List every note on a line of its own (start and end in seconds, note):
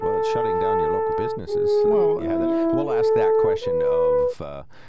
0.00 1.43 A4
1.47 2.18 G#4
2.18 2.86 E4
2.86 3.58 A4
3.61 4.33 B4